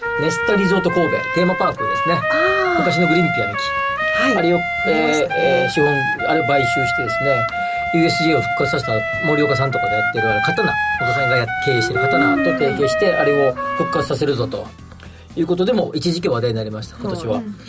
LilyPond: \new Staff \with { instrumentName = "trumpet" } { \time 4/4 \tempo 4 = 136 ais'2 c''2 | cis''4 dis''4 f''2 | cis''4 dis''4 f''2 | g''4 gis''4 f''2 |
e''4 f''2. | e''2 f''4 g''4 | gis''4 f''4 fis''4 f''4 | dis''8 f''16 fis''16 dis''4.~ dis''16 cis''4~ cis''16 | }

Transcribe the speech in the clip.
ネスタリゾート神戸、テーマパークですね。あ昔のグリンピアミキ。はい。あれを、ね。ーえー資本、あれを買収してですね、USJ を復活させた森岡さんとかでやってる、あの、刀、森岡さんがや経営してる刀と提携して、あれを復活させるぞと。いうことでも一時期話題になりました今年は、